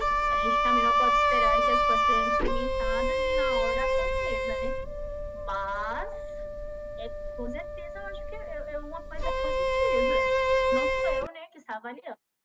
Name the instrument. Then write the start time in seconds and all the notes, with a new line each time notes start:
viola
0.00 D5
2.46 C5
4.84 D5
9.23 C5